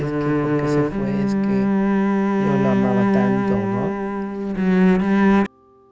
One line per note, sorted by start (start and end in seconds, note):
0.00 0.91 D3
0.91 4.55 G3
4.56 5.00 F#3
5.00 5.45 G3